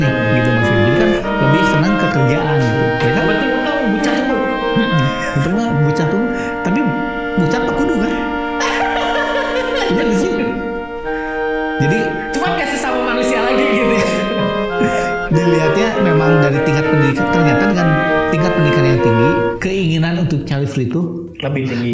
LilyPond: <<
  \new Staff \with { instrumentName = "clarinet" } { \time 4/4 \tempo 4 = 98 c''4 d''4 dis''4 f''4 | g''1 | f''1~ | f''1~ |
f''2 g''2~ | g''4 dis''2. | f''4 cis''4 c''4 ais'4 | f''4 dis''2 cis''4 | }
  \new Staff \with { instrumentName = "oboe" } { \time 4/4 gis'2 ais'4 c''8 ais'8~ | ais'2. c''4~ | c''4 ais'2.~ | ais'1~ |
ais'1~ | ais'2 c''2~ | c''4 ais'4 dis'8 f'8 g'8 a'8 | ais'8 gis'8 g'4 c''4 ais'4 | }
  \new Staff \with { instrumentName = "viola" } { \time 4/4 dis'4 f'4 dis'4. d'8 | dis'1~ | dis'4 d'2.~ | d'1~ |
d'2 dis'2~ | dis'4 g'2 gis'4~ | gis'4 f'8 g'8 gis'4 dis'4 | d'4 dis'4 f'2 | }
  \new Staff \with { instrumentName = "bassoon" } { \time 4/4 gis4 g8 f8 g4 gis8 ais8 | dis2 dis'8 d'8 c'8 ais8 | gis4 ais2.~ | ais1~ |
ais2 dis2~ | dis4 dis'4 c'8 ais8 gis8 g8 | f4 ais4 c'8 d'8 dis'4 | ais4 c'8 ais8 a4 ais4 | }
>>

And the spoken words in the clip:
nih gitu maksudnya. Jadi kan lebih senang ke kerjaan gitu. Mereka Yang penting tahu bucah tunggu. Mm-mm. Yang mah bucah tuh, tapi bucah tuh kudu kan? Iya di sini. Jadi Cuman kayak sesama manusia lagi gitu ya. dilihatnya memang dari tingkat pendidikan ternyata dengan tingkat pendidikan yang tinggi keinginan untuk free itu Lebih tinggi.